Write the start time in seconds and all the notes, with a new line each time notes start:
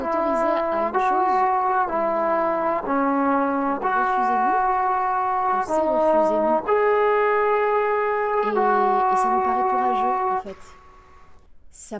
0.00 E4
0.93 F#4
1.88 E4
2.85 C#4
3.82 F#4
5.68 D#4
6.67 G#4
8.55 F#4